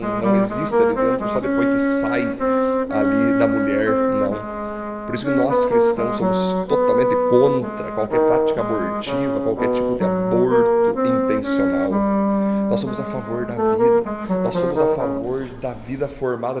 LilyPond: \new Staff \with { instrumentName = "bassoon" } { \time 4/4 \tempo 4 = 126 gis8 g8 gis8 ais8 c'8 gis8 cis'4~ | cis'4 c'4 cis'2 | c'4 gis2 cis'8 b8 | ais8 gis8 fis4 b2 |
gis4 dis4 gis4 cis4 | b,4 fis4 ais4 c'4 | cis'4 g2 gis4~ | gis8 a8 ais8 gis8 fis8 f8 dis8 cis8 | }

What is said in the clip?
não existe ali dentro só depois que sai ali da mulher, não. Por isso que nós cristãos somos totalmente contra qualquer prática abortiva, qualquer tipo de aborto intencional. Nós somos a favor da vida, nós somos a favor da vida formada